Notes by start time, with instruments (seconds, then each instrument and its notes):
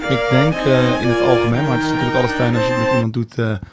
0.00 cello A#3, viola A#4, violin D5 F5
0.50 cello C4, viola D#4, violin D#5 G#5
1.01 cello A#3, viola F4, violin D5
1.51 cello D#3, viola D#4, violin A#4 G5
2.02 cello D#4
2.28 cello D4
2.52 cello C4, violin C5 A5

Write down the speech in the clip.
Ik denk in het algemeen, maar het is natuurlijk altijd fijn als je het met iemand doet